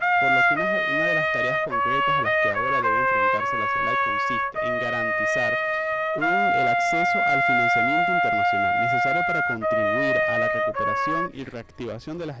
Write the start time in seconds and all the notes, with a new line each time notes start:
0.00 F5
0.56 D#5
1.70 C#5
2.24 D#5
2.54 C#5
2.83 C5
3.38 C#5
4.55 D#5
6.20 F5
9.61 D#5
10.74 C#5